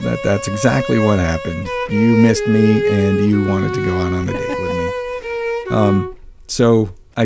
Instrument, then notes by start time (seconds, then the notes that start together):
violin
0.00 C#5
1.64 B4
1.89 A#4
2.34 G#4
3.32 F#4
4.26 B4
5.22 A#4
5.65 F#4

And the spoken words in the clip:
that that's exactly what happened. You missed me, and you wanted to go out on a date with me. Um, so I